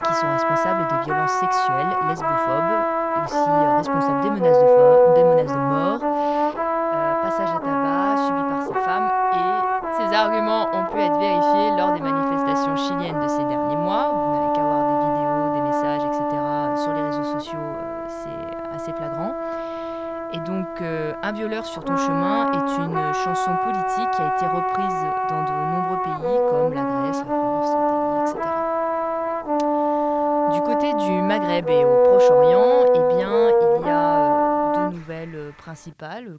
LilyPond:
\new Staff \with { instrumentName = "trombone" } { \time 4/4 \tempo 4 = 55 e'4 fis'4 e'4 d'8 cis'8 | b4 cis'8 d'8 e'4 cis'4 | fis'4 e'4 d'4 cis'4 | d'1 |
e'1 | cis'4 fis'2. | b8 cis'8 d'4 e'4 d'4~ | d'4 b4. ais8 d'4 | }